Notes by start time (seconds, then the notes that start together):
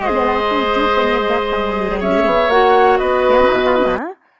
0.00 G#3 G#4 C5 D#5
2.00 C#4 C#5 E5
2.26 B3
2.48 A#3 F#4 F#5
2.97 B3 B4 D#5
3.51 B2